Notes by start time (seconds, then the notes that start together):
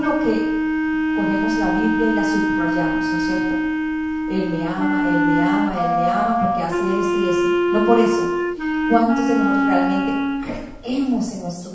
0.00 D#4
4.76 D4
5.72 A#3
6.69 F4
8.56 D#4
9.05 C#4